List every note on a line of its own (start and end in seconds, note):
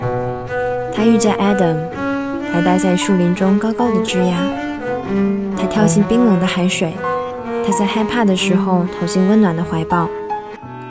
0.00 0.47 B2
0.47 0.95 B3
0.98 1.44 A#3
1.44 1.92 B3
1.94 2.40 C#4
2.40 3.36 D4
3.36 3.84 G#3
3.84 4.08 A3
4.08 4.32 B3
4.33 4.56 C#4
4.56 4.80 D4
4.80 5.04 B3
5.06 5.52 G3
5.52 5.76 F#3
5.77 6.00 E3
6.00 6.96 F#3
6.96 7.44 B3
7.44 7.90 A#3
7.90 8.38 G#3
8.38 8.85 G3
8.85 10.53 G#3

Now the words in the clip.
他遇见 Adam，他待在树林中高高的枝桠，他跳进冰冷的海水，他在害怕的时候投进温暖的怀抱。